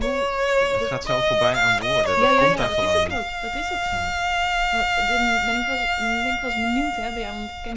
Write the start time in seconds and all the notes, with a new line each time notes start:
0.01 C#5
1.06 D#5
1.54 F5
1.82 D#5
2.05 C#5
2.57 D#5
3.09 F5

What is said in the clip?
hoe... Het gaat zo voorbij aan woorden. ja, Dat ja, komt ja, daar dat gewoon is het niet. ook. Dat is ook zo. Ja. Maar dan ben, ik wel, dan ben ik wel eens benieuwd hè, bij jou, want ik ken